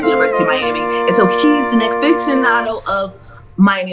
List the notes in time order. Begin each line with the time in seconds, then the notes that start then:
0.00 A3 C4 C5 F5
0.31 F4 D#5
0.48 C4
0.59 A#3 F4 A#4 D5